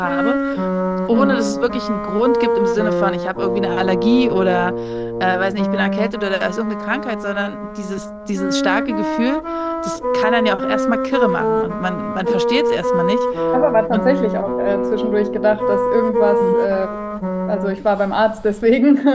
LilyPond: \new Staff \with { instrumentName = "bassoon" } { \time 4/4 \tempo 4 = 108 cis'4 fis4 cis4 gis4 | ais4 f4 ais,2~ | ais,2 g4 gis4~ | gis2. cis'4 |
dis'4 e'4 b4 c'4 | b8 a8 gis4 ais4 b4 | e4 fis4 b,2 | b4 ais4 gis4 fis4 | }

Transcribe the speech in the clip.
habe, ohne dass Hm. es wirklich einen Grund gibt im Sinne von, ich habe irgendwie eine Allergie oder äh, weiß nicht, ich bin erkältet oder da ist irgendeine Krankheit, sondern dieses, dieses starke Gefühl, das kann dann ja auch erstmal kirre machen und man, man versteht es erstmal nicht. Aber war Und tatsächlich auch äh, zwischendurch gedacht, dass irgendwas, Mhm. äh, also ich war beim Arzt deswegen